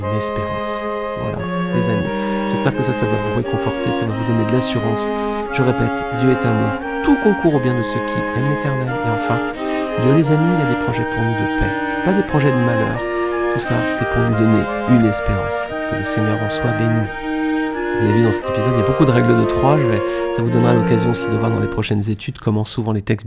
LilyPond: <<
  \new Staff \with { instrumentName = "clarinet" } { \time 4/4 \tempo 4 = 88 dis''2 cis''2 | c''4 cis''4 dis''2 | f''2 g''4 gis''4~ | gis''4 f''4 dis''4 f''4 |
g''2 gis''4 ais''8 gis''8 | g''4 f''2 g''4~ | g''2 gis''8 ais''8 dis''4 | f''8 dis''8 cis''4 c''8 ais'4. | }
  \new Staff \with { instrumentName = "saxophone" } { \time 4/4 c''2 cis''8 b'8 ais'4 | gis'4 g'8 f'8 dis'4 gis'4~ | gis'2 ais'4 c''4~ | c''4 ais'8 gis'8 g'8 dis'8 ais'4~ |
ais'2 c''4 d''4 | dis''4. d''16 dis''16 d''4 dis''8 d''8 | dis''4 ais'2 c''4~ | c''4. ais'8 a'4 f'4 | }
  \new Staff \with { instrumentName = "viola" } { \time 4/4 gis'2. dis'4~ | dis'4 cis'4 c'2 | cis'2. dis'4~ | dis'4 d'4 dis'8 gis'8 d'4 |
dis'2. f'4 | dis'8 g'8 c''4 ais'2~ | ais'4 dis'4 f'4 g'4 | f'2 dis'8 cis'4. | }
  \new Staff \with { instrumentName = "cello" } { \time 4/4 gis2 f4 g4 | gis4 ais4 c'4 gis4 | cis'4 c'4 ais4 gis4~ | gis4 ais4 c'4 ais4 |
dis'4 d'4 c'4 ais4 | c'8 ais8 gis4 ais4 dis'4 | dis4 dis'4 d'4 c'8 ais8 | a4 ais4 f4 ais,4 | }
>>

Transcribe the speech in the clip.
une espérance. Voilà, les amis. J'espère que ça, ça va vous réconforter, ça va vous donner de l'assurance. Je répète, Dieu est amour, tout concourt au bien de ceux qui aiment l'Éternel. Et enfin, Dieu, les amis, il a des projets pour nous de paix. Ce pas des projets de malheur. Tout ça, c'est pour nous donner une espérance. Que le Seigneur en soit béni. Vous avez vu dans cet épisode, il y a beaucoup de règles de trois. Ça vous donnera l'occasion aussi de voir dans les prochaines études comment souvent les textes